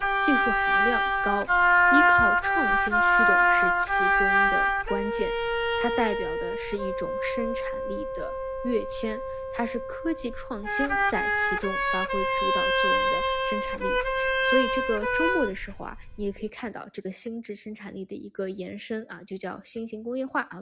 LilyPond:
\new Staff \with { instrumentName = "oboe" } { \time 4/4 \tempo 4 = 124 g'2. f'4~ | f'4 g'4 f'2 | g'2 ais'2~ | ais'2 c''2~ |
c''1~ | c''2 gis'8 g'8 gis'4 | cis''4 c''2.~ | c''8 b'8 c''2 b'4 | }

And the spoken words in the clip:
技术含量高，依靠创新驱动是其中的关键。它代表的是一种生产力的。跃迁，它是科技创新在其中发挥主导作用的生产力，所以这个周末的时候啊，你也可以看到这个新质生产力的一个延伸啊，就叫新型工业化啊。